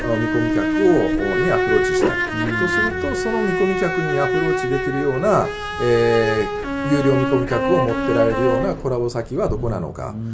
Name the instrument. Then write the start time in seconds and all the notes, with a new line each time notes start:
cello
0.00 D#4
1.18 F#4
2.07 F4
2.28 D#4
2.50 F4
2.90 F#4
5.41 G#4
6.63 C#4
7.50 C4
7.89 C#4
8.30 C4